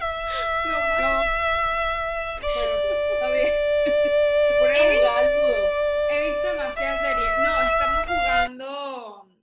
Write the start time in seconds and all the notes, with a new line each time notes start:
0.00 E5
2.42 D5
6.75 E5
8.07 F5